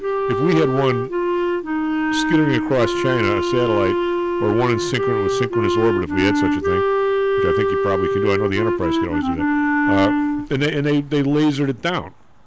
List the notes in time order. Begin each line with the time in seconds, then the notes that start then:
0.00 G4
1.09 F4
1.62 D#4
2.76 F4
4.95 G4
5.49 F4
6.06 D4
6.61 G4
8.53 F4
8.78 E4
9.08 D4
9.21 C4
9.36 D4